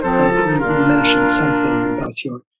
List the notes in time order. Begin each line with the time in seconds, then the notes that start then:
0.00 F3 C4 A4 C5
0.33 F4 A#4
0.45 D#4
0.59 A#2 F4
0.65 D4